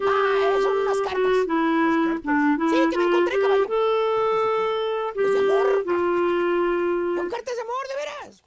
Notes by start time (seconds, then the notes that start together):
0.00 G4
1.10 F#4
1.46 E4
2.24 D4
2.57 E4
2.93 F4
3.30 G4
3.67 A4
5.15 G4
5.84 F4